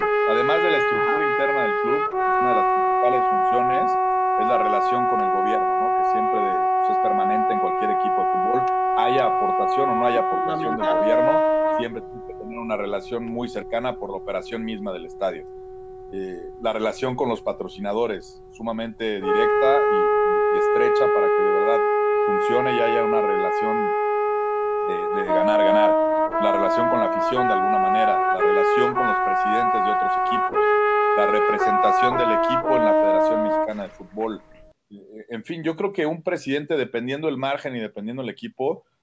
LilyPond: \new Staff \with { instrumentName = "trombone" } { \time 4/4 \tempo 4 = 57 gis'2 fis'2~ | fis'1~ | fis'2~ fis'16 dis'4 fis'8.~ | fis'1~ |
fis'2~ fis'16 gis'4.~ gis'16~ | gis'1 | dis'4 e'4 fis'4 gis'8 fis'8~ | fis'4 gis'4 fis'8 e'8 dis'4 | }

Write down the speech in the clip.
Además de la estructura interna del club, pues una de las principales funciones es la relación con el gobierno, ¿no? Que siempre de- pues es permanente en cualquier equipo de fútbol, haya aportación o no haya aportación del gobierno, siempre tienes que tener una relación muy cercana por la operación misma del estadio. Eh, la relación con los patrocinadores, sumamente directa y, estrecha para que de verdad funcione y haya una relación de, de ganar, ganar. La relación con la afición de alguna manera, la relación con los presidentes de otros equipos, la representación del equipo en la Federación Mexicana de Fútbol. Eh, En fin, yo creo que un presidente, dependiendo el margen y dependiendo el equipo,